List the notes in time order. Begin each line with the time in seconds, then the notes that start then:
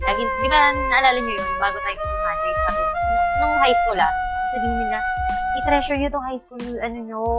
0.00 C5
0.96 C#5
1.96 D#5
2.93 F5
3.92 F#5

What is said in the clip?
Lagi, di ba, naalala nyo yun, bago tayo graduate, sabi, ano, nung high school ah, sabihin nila, i-treasure nyo tong high school, ano nyo,